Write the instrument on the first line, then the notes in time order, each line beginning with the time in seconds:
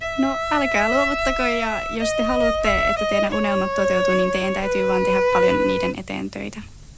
violin
0.00 E5
1.99 D#5
2.64 E5
2.96 D#5
3.31 C#5
4.62 B4